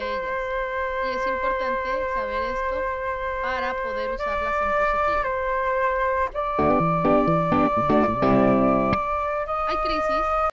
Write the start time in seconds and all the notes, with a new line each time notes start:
0.00 C5
4.18 D5
5.23 C5
6.33 D5
9.46 D#5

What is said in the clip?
ellas y es importante saber esto para poder usarlas en positivo. Hay crisis